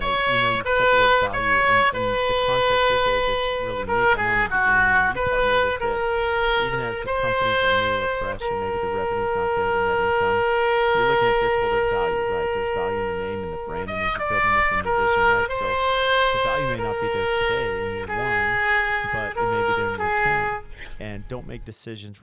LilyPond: \new Staff \with { instrumentName = "oboe" } { \time 4/4 \tempo 4 = 93 cis''4 b'4 cis''4 b'4~ | b'2 ais'8 gis'8 fis'4 | b'4 ais'2 c''4~ | c''4 ais'2.~ |
ais'1~ | ais'4. dis''8 d''4 ais'4 | c''2 ais'2 | gis'2 ais'4 gis'4 | }